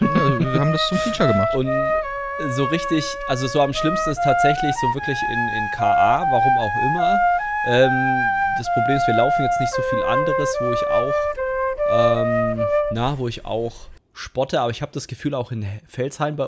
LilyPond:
\new Staff \with { instrumentName = "flute" } { \time 4/4 \tempo 4 = 148 cis''4 dis''2 e''4 | dis''4 cis''2.~ | cis''4~ cis''16 dis''4 f''4 fis''8 ais''16~ | ais''16 gis''2 f''4 g''8.~ |
g''16 gis''4 f''4 gis''4 g''8.~ | g''4~ g''16 f''2~ f''8. | c''2 d''2 | c''4 d''4 dis''4 d''4 | }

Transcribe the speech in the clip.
Ja, wir haben das zum Feature gemacht. Und so richtig, also so am schlimmsten ist tatsächlich so wirklich in, in KA, warum auch immer. Ähm, das Problem ist, wir laufen jetzt nicht so viel anderes, wo ich auch, ähm, na, wo ich auch spotte, aber ich habe das Gefühl auch in Felsheim bei